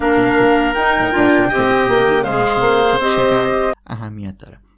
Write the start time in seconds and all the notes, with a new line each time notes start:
0.00 A#3 D4 A#4 F5
0.73 D#4 G5
1.10 D4 F4
1.48 C4 G4 D#5
1.88 A#3
2.23 G#3 G#4 C5 F5
2.60 A#3
2.98 C4 G4 D#5